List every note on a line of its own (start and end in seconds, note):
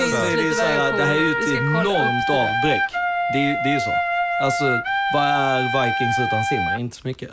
0.00 1.91 A#4
1.93 2.89 G5
2.93 4.84 F5
4.84 6.77 G5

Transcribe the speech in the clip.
finns är lite så här, det här är ju ett variationer. Vi ska kolla upp enormt det där. avbräck. Det är ju det är ju så. Alltså, vad är Vikings utan Simmer? Inte så mycket.